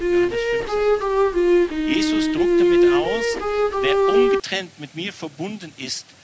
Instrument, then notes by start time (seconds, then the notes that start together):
viola
0.00 F4
0.30 A#4
0.68 G#4
1.00 G4
1.34 F4
1.70 D#4
2.36 F4
3.04 A#4
3.40 G#4
3.72 G4